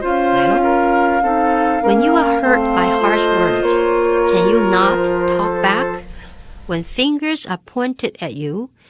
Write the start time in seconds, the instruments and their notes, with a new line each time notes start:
0.00 bassoon C#4, clarinet F4, oboe C5, flute F5
0.62 oboe A#4
1.21 bassoon C4, clarinet D#4, oboe A4
1.81 bassoon A#3, clarinet C#4, oboe A#4
2.41 bassoon A3, clarinet C4, oboe C5
3.00 clarinet F4, flute D#5
3.61 bassoon A#3, flute C#5
4.22 oboe A#4
4.79 bassoon F3, flute C5
5.41 oboe A4